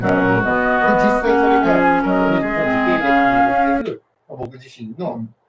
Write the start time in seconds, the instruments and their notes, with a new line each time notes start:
0.00 bassoon F#3, clarinet C#4, oboe F#4, flute A#4
0.43 bassoon B2, clarinet B3, flute D#5
0.80 bassoon B3
1.21 bassoon A#3, clarinet C#4, flute F#5
1.62 bassoon F3, oboe G#4, flute G#5
2.02 bassoon F#3, oboe A#4, flute D#5
2.40 bassoon G#3, oboe G#4
2.61 clarinet C4
2.99 bassoon C#3, clarinet C#4, flute F5
3.46 bassoon C#4